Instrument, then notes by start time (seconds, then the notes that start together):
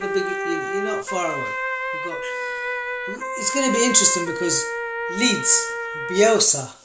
trumpet
0.00 G4
1.07 C5
2.09 B4
3.20 C5
4.26 A#4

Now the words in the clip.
the big. you- You're not far away. You got. It's going to be interesting because Leeds, Bielsa.